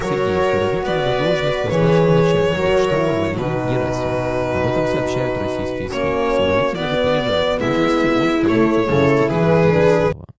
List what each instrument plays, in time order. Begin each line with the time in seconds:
0.00 double bass F#3, horn F#4, viola A#4, violin C#5
0.82 double bass B3, viola B4, violin D5
1.69 double bass E3, horn G#4, violin C#5
2.53 double bass F#3, horn F#4, viola A#4
2.92 horn E4
3.36 double bass B2, horn D#4, viola F#4, violin B4
5.89 double bass A#3, horn C#4, violin C#5
6.74 double bass B3, horn B3, violin D5
7.60 double bass G#3, viola E4, violin E5
8.44 horn A3, double bass A3, violin C#5
8.86 double bass C#3, horn E4, viola A4
9.29 double bass E3, viola G#4, violin B4
9.68 horn D4